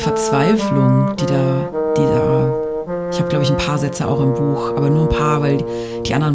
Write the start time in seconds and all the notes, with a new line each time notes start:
0.00 A3
0.57 G3
1.16 F3
1.70 D#3
2.86 F3
4.00 A#2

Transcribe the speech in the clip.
Verzweiflung, die da, die da, ich habe, glaube ich, ein paar Sätze auch im Buch, aber nur ein paar, weil die anderen